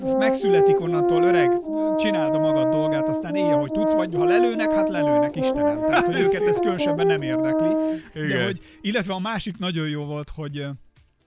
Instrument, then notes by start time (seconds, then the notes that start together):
horn
0.00 C4
0.39 G4
0.81 F4
1.62 D#4
3.27 D4
3.67 D#4
4.12 F4
4.52 D#4
4.92 D4
5.36 C4
5.53 D4
5.73 D#4
5.92 F4
6.15 G4
6.36 G#4
6.55 F4
6.78 D4
6.97 G4
7.18 D#4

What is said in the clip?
megszületik onnantól öreg, csináld a magad dolgát, aztán élj, ahogy tudsz, vagy ha lelőnek, hát lelőnek, Istenem. Tehát, hogy őket ez különösebben nem érdekli. De hogy, illetve a másik nagyon jó volt, hogy